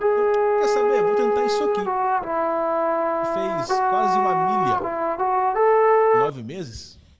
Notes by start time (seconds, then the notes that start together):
0.00 G#4
1.85 F#4
2.22 E4
3.69 F#4
4.82 E4
5.18 F#4
5.55 A4